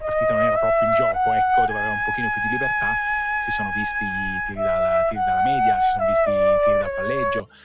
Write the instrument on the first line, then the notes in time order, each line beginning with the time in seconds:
flute
0.00 D#5
0.55 E5
1.13 F#5
1.68 G#5
4.55 E5
5.13 F#5
5.99 E5
6.26 D5
6.84 C#5